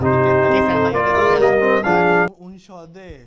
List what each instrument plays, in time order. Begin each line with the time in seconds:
0.00 tuba C3, trombone D#4, horn G4, trumpet C5
0.47 tuba C4
0.71 horn A4
0.91 tuba A#3, trombone F4, horn A#4, trumpet D5
1.15 tuba G#3
1.38 tuba G3, trombone A#3, trumpet D#5
1.59 trombone C4
1.83 tuba F3, trombone D4, horn G#4, trumpet F5